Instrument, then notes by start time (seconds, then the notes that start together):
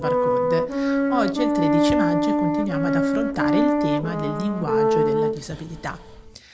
bassoon
0.00 B3
0.68 C#4
1.34 D4
2.66 C#4
3.35 D4
4.02 G#3
4.65 A3